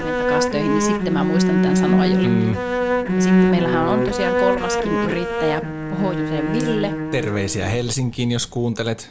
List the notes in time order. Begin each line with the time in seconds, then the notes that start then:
0.00 B3
0.50 G#3
1.00 F#3
2.53 B3
3.08 F#3
3.57 B2
4.09 B3
4.58 A#3
4.83 G#3
5.11 A#3
5.62 D#3